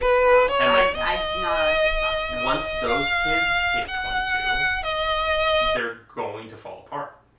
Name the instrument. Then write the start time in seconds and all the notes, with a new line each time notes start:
violin
0.01 B4
0.48 C#5
0.94 D#5
2.87 F5
3.87 F#5
4.83 D#5